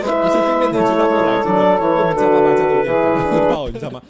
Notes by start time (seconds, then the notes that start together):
0.00 G#3 E4 B4 E5
0.72 A3 A4 C#5
1.09 G#3
1.42 F#3 D4 D5
1.78 E3 E4 C#5
2.14 D3 F#4 B4
2.85 E3 E4 G#4
3.23 D4